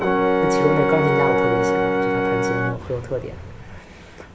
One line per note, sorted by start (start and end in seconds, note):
0.00 2.76 F#3
0.00 2.79 C#4
0.00 2.76 A#4
0.00 2.75 F#5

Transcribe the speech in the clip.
那其中那钢琴家我特别喜欢，就他弹琴很有很有特点。